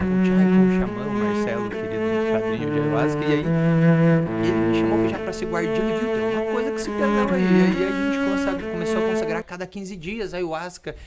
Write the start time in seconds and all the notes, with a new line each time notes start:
0.00 F#3
0.85 G#3
1.72 A3
2.58 D3
3.43 E3
4.26 A2
5.17 A3
6.85 G#3
7.29 F#3
7.73 C#4
8.61 A3